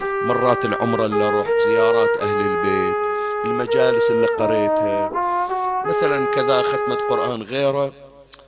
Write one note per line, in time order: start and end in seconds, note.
0.00 1.08 G4
1.11 1.45 G#4
1.45 2.18 A#4
2.20 3.67 G#4
3.67 4.38 A#4
4.38 5.11 D#4
5.13 5.49 F4
5.49 5.84 F#4
5.84 7.30 G#4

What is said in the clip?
مرات العمرة اللي رحت زيارات أهل البيت المجالس اللي قريتها. مثلا كذا ختمة قرآن غيره.